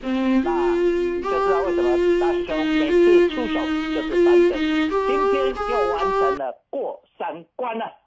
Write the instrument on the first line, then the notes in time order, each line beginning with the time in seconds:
viola
0.02 C4
0.43 F4
1.23 G4
1.64 F4
2.50 D#4
2.88 F4
3.29 D#4
4.11 F4
4.53 D#4
4.89 G4
5.56 G#4
5.99 G4